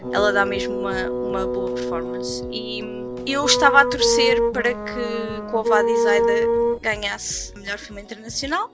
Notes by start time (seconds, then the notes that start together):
0.00 B2
3.39 B3
3.97 A#3
4.51 G#3
5.62 A#3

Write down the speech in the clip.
ela dá mesmo uma, uma boa performance. E eu estava a torcer para que Kovad Zaida ganhasse melhor filme internacional.